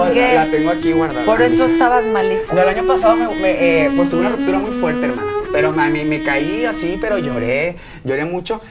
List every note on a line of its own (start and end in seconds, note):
0.00 0.27 C#4
0.28 0.81 D#4
0.81 1.09 E4
1.10 1.36 D#4
1.36 1.90 E4
1.90 2.44 A4
2.47 2.74 G#4
2.74 3.02 F#4
3.03 3.29 E4
3.29 3.56 D#4
3.57 4.10 C#4
4.10 4.35 B3
4.35 4.62 C#4
4.65 5.17 B3
5.17 5.44 G#4
5.45 5.72 F#4
5.73 5.99 E4
5.99 7.07 D#4
7.07 7.62 B3